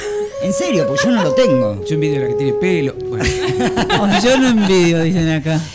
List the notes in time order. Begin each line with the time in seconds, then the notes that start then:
0.00 G#4
0.30 C#5
1.17 C5
1.76 G#4
2.93 F#4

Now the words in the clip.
En serio, pues yo no lo tengo. Yo envidio a la que tiene pelo. Bueno, Oh, yo no envidio, dicen acá.